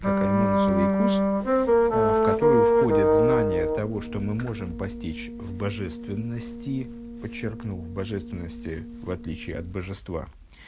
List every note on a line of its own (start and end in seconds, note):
0.03 1.44 G3
1.44 1.66 C4
1.66 1.89 A#3
1.89 2.37 A3
2.39 2.87 A#3
2.87 3.81 D#3
3.81 9.76 A#3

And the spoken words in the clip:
как Аймонес Лейкус, э, в которую входит знание того, что мы можем постичь в божественности, подчеркну, в божественности, в отличие от божества,